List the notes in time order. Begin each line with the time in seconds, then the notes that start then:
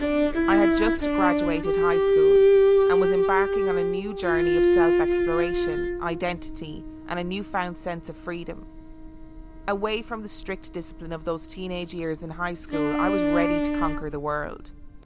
0.00 D4
0.34 E4
1.00 D4
1.63 G4
4.23 F4
6.19 D#4
12.71 D4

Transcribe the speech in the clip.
I had just graduated high school and was embarking on a new journey of self exploration, identity, and a newfound sense of freedom. Away from the strict discipline of those teenage years in high school, I was ready to conquer the world.